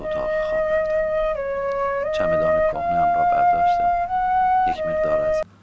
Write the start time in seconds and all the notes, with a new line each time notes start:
0.00 D#5
1.35 C#5
2.04 D#5
2.73 F5
4.06 F#5
4.75 D#5